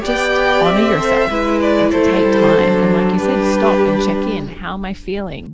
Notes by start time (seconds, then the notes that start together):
0.00 B3 G4 D5 G5
0.65 C4 E5
0.97 A4 C5
1.29 G#3 E4 B4
1.61 D5
1.91 A3 A4 C5
2.23 G3
2.55 F#3 D4
3.16 G3 G4 B4